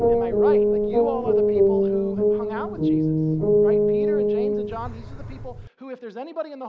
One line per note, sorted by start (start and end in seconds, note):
0.00 0.31 A#3
0.31 0.93 G#3
0.93 1.24 A#3
1.26 1.54 G#3
1.54 2.17 G3
2.17 2.77 G#3
2.77 3.40 D#3
3.41 4.66 G#3